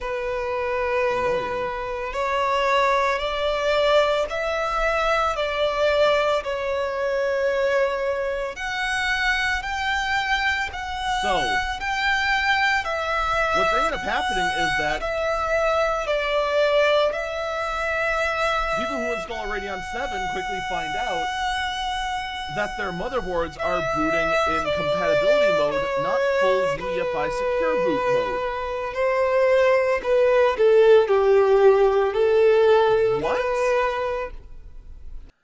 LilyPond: \new Staff \with { instrumentName = "violin" } { \time 4/4 \tempo 4 = 56 b'2 cis''4 d''4 | e''4 d''4 cis''2 | fis''4 g''4 fis''4 g''4 | e''4 fis''4 e''4 d''4 |
e''2 fis''2~ | fis''2 e''4 d''4 | cis''4 b'2 c''4 | b'8 a'8 g'4 a'4 b'4 | }